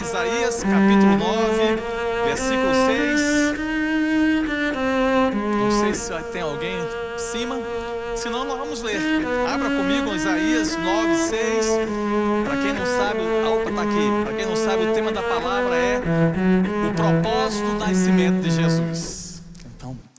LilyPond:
\new Staff \with { instrumentName = "cello" } { \time 4/4 \tempo 4 = 101 ais4 g4 a4 ais4 | c'4 d'4 dis'4. d'8 | c'4 gis4 ais2~ | ais2. dis'8 b8 |
cis'4 dis'4 e'4 a4 | gis4 cis'8 b8 a4 gis4 | a4. ais8 b4 e8 fis8 | gis8 e8 a8 gis8 fis4 e4 | }